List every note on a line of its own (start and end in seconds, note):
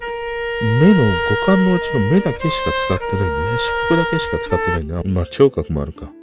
0.00 2.39 A#4
2.39 2.99 C5
2.99 4.49 A#4
4.49 4.78 A4